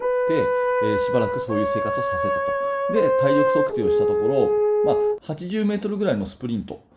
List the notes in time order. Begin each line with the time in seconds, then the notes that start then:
0.00 B4
1.48 C#5
2.95 C5
3.69 G#4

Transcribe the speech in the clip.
えーしばらくそういう生活をさせたと。で体力測定をしたところ、まあ、80メートルぐらいのスプリント